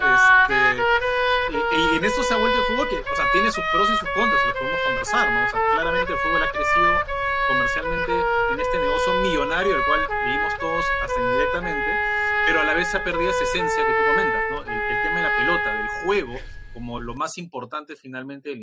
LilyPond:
\new Staff \with { instrumentName = "oboe" } { \time 4/4 \tempo 4 = 119 fis'4 gis'8 ais'8 b'4 ais'4 | b'2 cis''4 dis''4 | cis''4 c''4 gis'4 a'8 b'8 | cis''4 d''4 cis''4. b'8 |
ais'4 b'2 cis''4 | gis'4 cis''4 b'4 gis'4~ | gis'2 b'4 a'4~ | a'4 gis'2. | }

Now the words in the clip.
Este, y, en esto se ha vuelto el fútbol que, o sea, tiene sus pros y sus contras y lo podemos conversar, ¿no? O sea, claramente el fútbol ha crecido comercialmente en este negocio millonario, del cual vivimos todos hasta indirectamente, pero a la vez se ha perdido esa esencia que tú comentas, ¿no? El, el tema de la pelota, del juego, como lo más importante finalmente de la